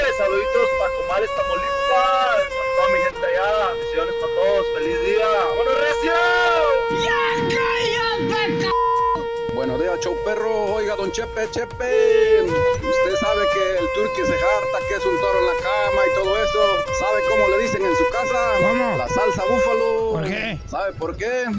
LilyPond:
\new Staff \with { instrumentName = "violin" } { \time 4/4 \tempo 4 = 96 c''2 cis''2 | c''4 ais'2.~ | ais'1~ | ais'1~ |
ais'2. a'4 | b'8 c''8 d''4 c''2 | b'4 c''4 d''4 c''4~ | c''8 b'8 c''4. b'8 c''4 | }